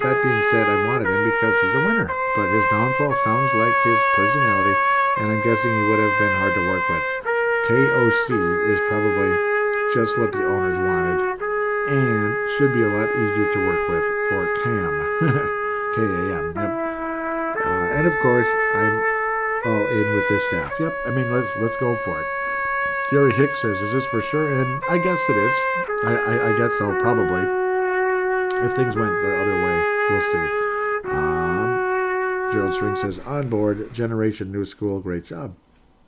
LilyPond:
\new Staff \with { instrumentName = "trumpet" } { \time 4/4 \tempo 4 = 58 gis'4 ais'4 c''4 cis''4~ | cis''4 c''2 ais'4 | gis'2 fis'4 gis'4~ | gis'1 |
e'4 a'2 b'4 | cis''1 | c''4 gis'4 fis'2 | gis'2 fis'2 | }